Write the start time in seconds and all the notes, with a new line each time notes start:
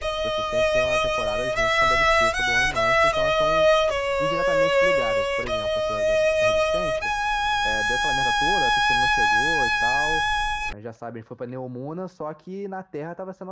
0.01 D#5
1.56 E5
2.33 F#5
2.75 E5
3.12 D#5
3.90 C#5
5.47 D#5
7.01 G#5